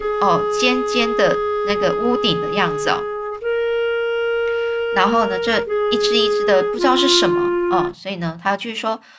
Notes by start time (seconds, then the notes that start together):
0.00 G#4
3.41 A#4
5.67 G#4
6.77 F4